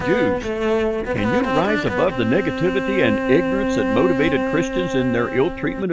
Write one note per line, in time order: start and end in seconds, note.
0.00 0.41 B3
0.42 1.05 A3
1.05 1.16 B3
1.17 1.23 C4
1.23 1.44 B3
1.44 1.65 C4
1.66 1.87 D4
1.87 2.08 B3
2.10 5.83 C4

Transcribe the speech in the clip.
Jews, can you rise above the negativity and ignorance that motivated Christians in their ill treatment